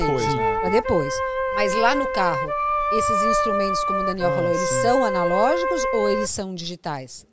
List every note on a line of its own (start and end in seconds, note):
0.00 0.83 A4
0.83 2.47 C5
2.47 4.13 D5
4.19 6.27 C5